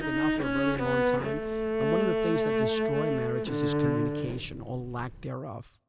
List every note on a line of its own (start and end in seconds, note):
0.00 0.41 D#4
0.42 0.79 C#4
0.79 1.19 B3
1.23 3.46 A3
3.47 4.28 D3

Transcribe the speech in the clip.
been out for a very long time. And one of the things that destroy marriages is communication or lack thereof.